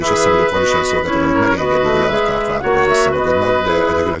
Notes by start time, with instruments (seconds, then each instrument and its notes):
0.00 bassoon E3, clarinet G#4, oboe B4, flute E5
0.51 bassoon B3, clarinet F#4, flute D#5
1.04 bassoon C#4, clarinet E4, flute C#5
1.34 oboe A#4
1.56 bassoon B3, clarinet F#4, oboe B4, flute D#5
1.83 bassoon A3
2.08 bassoon G#3, clarinet G#4, flute E5
2.60 bassoon A#3, clarinet F#4, oboe C#5, flute F#5
2.88 flute E5
3.11 bassoon B3, oboe B4, flute D#5
3.64 bassoon E4, clarinet G#4, flute B4